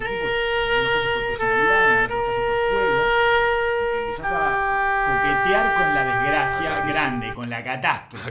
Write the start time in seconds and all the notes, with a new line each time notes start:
0.00 A#4
1.38 A4
2.09 A#4
4.22 G4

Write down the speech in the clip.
equipos, en algunos casos por personalidad, en otros casos por juego, empezás a, a coquetear con la desgracia grande, con la catástrofe.